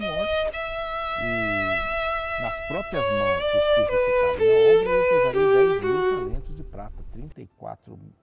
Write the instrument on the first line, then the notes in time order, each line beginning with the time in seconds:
violin
0.00 D#5
0.53 E5
2.93 C#5
3.40 D5
3.88 B4
4.39 A4
4.86 B4
5.33 G4
5.82 F#4